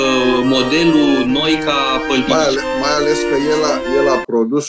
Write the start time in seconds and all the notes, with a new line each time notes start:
0.00 C4 D#4 D#5 G#5
0.22 F4
0.42 A#3 G4 A#5
0.84 F4 D5
1.06 G#5
1.26 D#3 D#4 A#4 G5
1.70 D#4
2.10 C#4
2.55 C4 C5 A5
2.96 D4 F4 A#4 A#5
3.38 C4 E4 C5
3.81 F4 A5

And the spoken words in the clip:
modelul noi ca păltinici. Mai, ales, mai ales că el a, el a produs